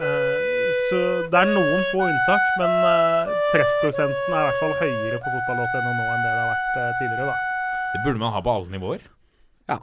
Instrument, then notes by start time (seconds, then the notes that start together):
clarinet
0.00 B4
1.32 C#5
1.97 F#5
2.60 E5
3.25 D5
3.91 C#5
5.21 F#5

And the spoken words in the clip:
Eh, så det er noen få unntak, men eh, treffprosenten er i hvert fall høyere på fotball.no nå enn det det har vært eh, tidligere, da. Det burde man ha på alle nivåer.